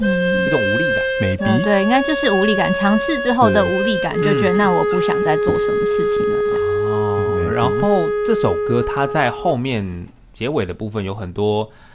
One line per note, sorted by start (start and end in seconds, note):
0.01 1.37 C5
1.38 3.40 C#5
3.40 4.08 C5
4.10 9.55 G#4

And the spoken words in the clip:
嗯，一种无力感，maybe 对，应该就是无力感。尝试之后的无力感，就觉得那我不想再做什么事情了，这样。哦，然后这首歌它在后面结尾的部分有很多。